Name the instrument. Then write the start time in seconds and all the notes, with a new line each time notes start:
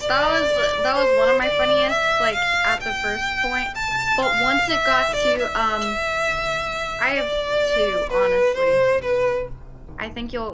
violin
0.00 D5
0.94 C5
1.42 D5
1.89 E5
2.32 F5
2.80 G5
3.75 A5
4.22 F5
4.69 E5
5.13 D5
5.38 E5
7.15 D5
8.09 B4
8.54 C5
9.01 B4